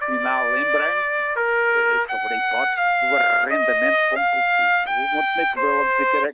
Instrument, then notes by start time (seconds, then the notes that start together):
trumpet
0.00 D5
1.36 A#4
2.08 F#5
2.77 F5
3.49 D#5
4.16 F5
4.86 G5
5.56 C5